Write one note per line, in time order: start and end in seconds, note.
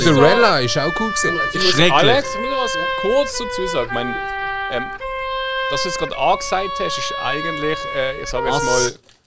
0.00 0.54 C5
0.54 2.20 D5
2.22 3.32 C5
3.32 3.87 B4
3.87 4.98 G4
4.99 6.11 C5
6.12 8.34 C#5
8.34 8.89 A#4